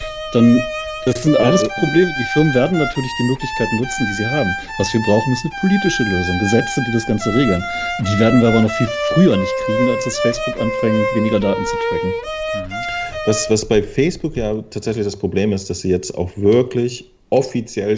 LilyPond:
\new Staff \with { instrumentName = "violin" } { \time 4/4 \tempo 4 = 142 dis''2. d''4 | g''2~ g''8 f''8 ais''4 | a''4 g''2 a''4~ | a''4 g''2.~ |
g''4 e''4 f''4 e''4 | f''8 e''8 d''4 c''2 | d''8 dis''8 c''2 ais'4~ | ais'4 dis''4 f''4 dis''4 | }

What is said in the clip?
Dann das sind alles ja, Probleme. Die Firmen werden natürlich die Möglichkeiten nutzen, die sie haben. Was wir brauchen, ist eine politische Lösung, Gesetze, die das Ganze regeln. Die werden wir aber noch viel früher nicht kriegen, als das Facebook anfängt, weniger Daten zu tracken. Mhm. Was, was bei Facebook ja tatsächlich das Problem ist, dass sie jetzt auch wirklich offiziell